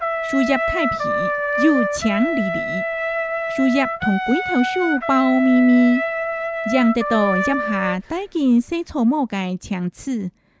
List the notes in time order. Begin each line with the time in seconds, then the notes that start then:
0.00 E5
0.99 D5
2.00 E5
4.00 F#5
5.00 E5
6.99 D5